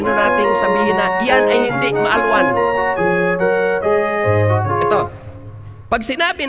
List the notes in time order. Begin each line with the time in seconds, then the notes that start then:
0.00 C#4 F4 C#5 G#5
0.23 B3
0.43 A#3 A#5
0.64 G#3
0.87 F#3 F#4
1.25 G#3 D#4 C5 G#5
1.49 F#5
1.69 C#3 C#4 G#4 F5
1.92 D#4 F#5
2.10 C#4 F4 C#5 G#5
2.34 C4
2.54 A#3 A#5
2.76 F#4
2.95 F3 G#4 G#5
3.38 F#3 A#4 F#5
3.81 G#3 G#4 D#5
4.21 G#2 C5
4.49 F#4
4.63 C#3 F4 G#4 C#5